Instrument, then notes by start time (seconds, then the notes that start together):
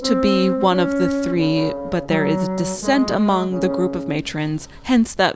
bassoon
0.00 C4
0.69 C#4
1.36 C#3
2.08 F#3
2.81 G#3
3.49 C#3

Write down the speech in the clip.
to be one of the three, but there is dissent among the group of matrons, hence that